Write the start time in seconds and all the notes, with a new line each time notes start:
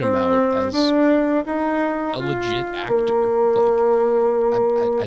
0.01 C4
0.72 D4
1.45 D#4
2.19 F4
2.87 A#3